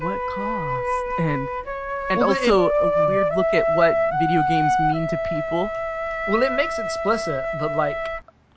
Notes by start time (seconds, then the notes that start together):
0.00 B4
1.64 C#5
2.49 D5
3.30 E5
4.11 F#5
4.93 E5